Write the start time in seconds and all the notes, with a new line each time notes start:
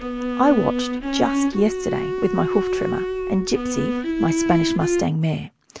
0.00 B3
1.01 C#4
1.52 F#4
3.54 B3
4.04 E4
4.79 F4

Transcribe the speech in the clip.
I watched just yesterday with my hoof trimmer and Gypsy, my Spanish Mustang mare.